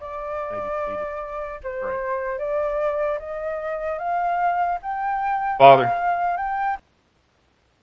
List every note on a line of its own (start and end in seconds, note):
0.00 1.60 D5
1.63 2.38 C5
2.38 3.18 D5
3.19 3.98 D#5
3.98 4.78 F5
4.82 5.59 G5
5.59 6.37 F5
6.37 6.76 G5